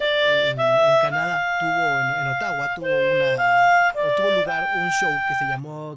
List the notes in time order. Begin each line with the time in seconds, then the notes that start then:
0.00 D5
0.56 E5
1.11 F5
2.81 C5
3.37 F5
3.94 D5
4.46 G5